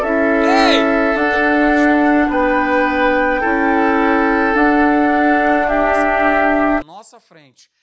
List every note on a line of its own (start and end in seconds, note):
0.00 1.15 C#4
0.00 1.15 E4
0.00 2.26 A4
0.00 1.16 E5
1.15 2.28 D4
1.15 3.41 D4
1.15 2.29 F#5
2.28 3.41 B3
2.28 3.40 B4
2.28 4.55 G5
3.40 4.54 C#4
3.40 4.54 E4
3.40 5.67 A4
4.54 6.80 D4
4.54 6.81 D4
4.54 5.68 F#5
5.67 6.81 G4
5.67 6.81 E5